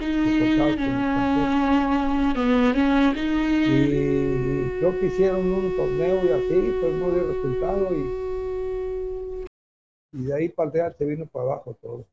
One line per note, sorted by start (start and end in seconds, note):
0.00 0.77 D#4
0.77 2.35 C#4
2.35 2.74 B3
2.74 3.13 C#4
3.15 3.91 D#4
3.91 9.44 F#4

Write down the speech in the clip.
reforzados con extranjeros. Y creo que hicieron un torneo y así, pero no dio resultado y, y de ahí para se vino para abajo todo.